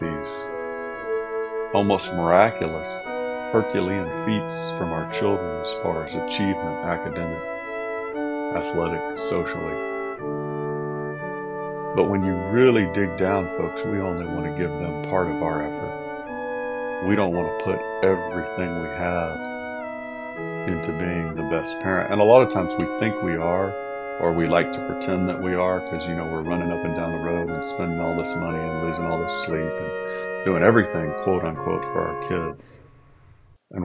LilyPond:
<<
  \new Staff \with { instrumentName = "trumpet" } { \time 4/4 \tempo 4 = 59 cis''2 fis''2 | gis''4 fis''2 e''4 | fis''4 e''4 d''2 | e''2 fis''2 |
gis''4 a''4 fis''4. e''8~ | e''4 gis''4 fis''4 f''4~ | f''4 fis''4 gis''4 f''4 | fis''8 f''8 dis''2 cis''4 | }
  \new Staff \with { instrumentName = "horn" } { \time 4/4 gis'4 a'4 cis''4 b'4~ | b'4 cis''4 b'4. a'8~ | a'4. g'8 fis'4 a'4 | b'4 a'2. |
b'4 cis''2 b'4~ | b'2 c''4 cis''4~ | cis''2 gis'2 | cis''2 c''4 gis'4 | }
  \new Staff \with { instrumentName = "trombone" } { \time 4/4 e'2. dis'4 | e'2 d'4 e'4 | d'4 cis'4 a4 d'4~ | d'4 cis'4 d'2~ |
d'4 e'2 dis'4 | gis'4 e'4 fis'4 gis'4~ | gis'4 cis'4 dis'4 cis'8 dis'8 | f'4 ais'4 gis'8 fis'8 f'4 | }
  \new Staff \with { instrumentName = "tuba" } { \time 4/4 cis'8 b8 a4 fis4 b4 | e4 a4 b4 cis'4 | d'4 a4 d4 fis4 | g4 a4 d4 d'8 cis'8 |
b4 a2 b4 | e4 e'4 dis'4 cis'4 | c'4 ais4 c'4 cis'8 c'8 | ais8 gis8 fis4 gis4 cis4 | }
>>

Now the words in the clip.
these almost miraculous Herculean feats from our children as far as achievement, academic, athletic, socially. But when you really dig down, folks, we only want to give them part of our effort. We don't want to put everything we have into being the best parent. And a lot of times we think we are, or we like to pretend that we are because, you know, we're running up and down the road and spending all this money and losing all this sleep and doing everything, quote unquote, for our kids. And